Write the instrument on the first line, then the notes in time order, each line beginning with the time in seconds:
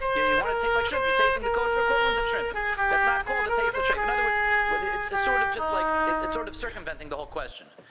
oboe
0.00 C5
0.44 A#4
0.92 C5
1.42 A#4
2.53 G#4
2.77 G4
3.26 G#4
3.48 A#4
3.73 C5
3.96 G#4
5.11 G4
5.57 D#4